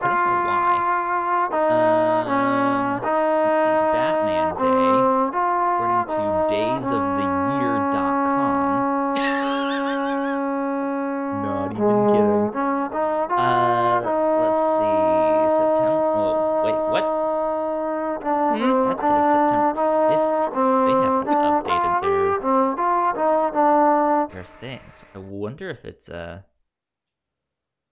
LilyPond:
\new Staff \with { instrumentName = "trombone" } { \time 4/4 \tempo 4 = 79 f'2 dis'4 cis'4 | dis'2 c'4 f'4 | dis'4 cis'2.~ | cis'2.~ cis'8 gis8~ |
gis8 cis'8 dis'8 f'4 dis'4.~ | dis'1 | d'8 c'8 d'4 dis'4 c'4 | d'8 f'8 g'8 c'8 f'8 dis'8 d'4 | }